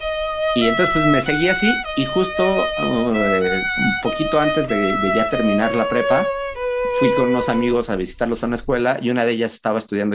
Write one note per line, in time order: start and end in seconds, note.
0.00 0.61 D#5
0.61 1.23 E5
1.25 1.84 F#5
1.84 3.09 D#5
3.13 3.41 E5
3.41 4.03 F#5
4.04 4.66 D#5
4.68 5.30 E5
5.30 5.61 D#5
5.61 6.55 C#5
6.55 7.80 B4